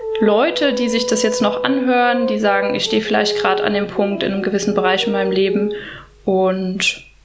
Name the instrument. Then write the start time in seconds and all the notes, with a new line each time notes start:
horn
0.00 A4
0.46 B4
1.99 C5
2.40 B4
2.84 A4
3.02 G#4
3.91 F#4
4.10 E4
4.35 F#4
4.57 G#4
4.98 A#4
5.41 G#4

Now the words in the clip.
Leute, die sich das jetzt noch anhören, die sagen, ich stehe vielleicht gerade an dem Punkt in einem gewissen Bereich in meinem Leben und